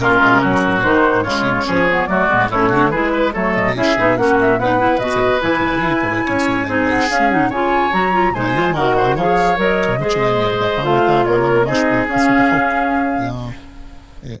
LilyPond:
<<
  \new Staff \with { instrumentName = "flute" } { \time 4/4 \tempo 4 = 144 ais'2 c''4 cis''4~ | cis''4 d''4 cis''4 b'4 | cis''8 dis''8 e''4 fis''8 e''8 fis''4 | dis''4 gis''2.~ |
gis''8 fis''8 f''8 fis''8 gis''4 ais''4 | gis''4 fis''4 f''4 dis''4~ | dis''2 f''4 cis''4 | dis''4 f''2. | }
  \new Staff \with { instrumentName = "oboe" } { \time 4/4 f'4 fis'2 f'4 | gis'4 fis'4 e'8 fis'8 gis'8 b'8 | a'4 gis'4 fis'4 b'4~ | b'2. cis''4 |
gis'2 cis''2 | c''4 ais'8 c''8 cis''2 | c''2. ais'4 | gis'1 | }
  \new Staff \with { instrumentName = "clarinet" } { \time 4/4 cis'2 dis'4 gis4 | cis'8 b8 a8 b8 cis'8 d'8 e'4 | a4 e'8 dis'8 cis'4 dis'8 e'8 | fis'4 e'2. |
dis'4 cis'8 dis'8 f'4 fis'8 f'8 | dis'8 f'8 fis'4 gis'4 ais'4 | gis'2 f'2 | dis'4 cis'2. | }
  \new Staff \with { instrumentName = "bassoon" } { \time 4/4 ais8 gis8 fis4 dis4 cis4 | f4 fis8 gis8 a4 gis4 | fis4 cis'8 b8 ais4 b4 | b,4 e4 e'4 cis'4 |
c'4 cis'4 cis4 fis4 | gis4 dis4 f4 fis4 | gis2 a4 ais4 | c'4 cis'2. | }
>>